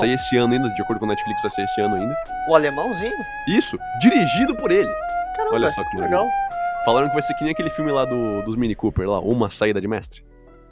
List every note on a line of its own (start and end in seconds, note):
0.00 1.00 F#5
1.00 1.50 G#5
1.51 1.99 F#5
1.99 2.24 E5
2.27 2.50 F#5
2.50 3.75 G#5
3.78 4.00 F#5
4.00 4.50 F5
4.51 5.00 D#5
5.00 5.23 F5
5.23 5.48 F#5
5.49 5.99 G#5
5.99 6.49 G5
6.49 7.49 F5
7.51 8.51 D#5